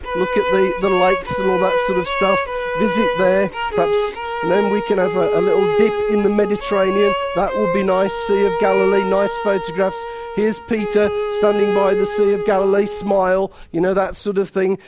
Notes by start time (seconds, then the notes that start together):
0.04 B4
0.81 C#5
1.26 B4
2.04 C#5
2.45 B4
3.52 A#4
3.71 G#4
4.15 A#4
4.97 G#4
6.60 C#5
7.47 C5
7.86 A#4
10.74 G#4